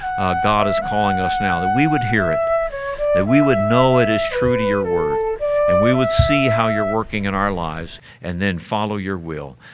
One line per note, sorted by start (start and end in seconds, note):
0.00 0.54 F#5
0.57 0.81 E5
0.81 2.15 F#5
2.16 2.69 E5
2.70 2.97 C#5
2.97 3.24 D5
3.25 4.31 E5
4.31 4.84 B4
4.84 5.37 A4
5.39 5.92 D5
5.92 7.00 E5